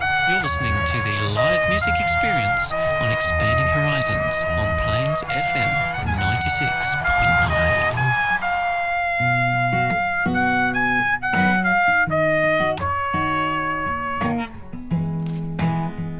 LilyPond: \new Staff \with { instrumentName = "trumpet" } { \time 4/4 \tempo 4 = 134 fis''4 cis''2 dis''4 | f''2 dis''2~ | dis''2.~ dis''8. f''16~ | f''4~ f''16 fis''16 gis''16 fis''2 f''16~ |
f''8. dis''4 gis''4 f''4~ f''16~ | f''2. fis''4 | gis''4 fis''4 f''4 dis''4~ | dis''8 cis''2.~ cis''8 | }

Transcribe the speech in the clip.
You're listening to the live music experience on Expanding Horizons on Plains FM 96.9.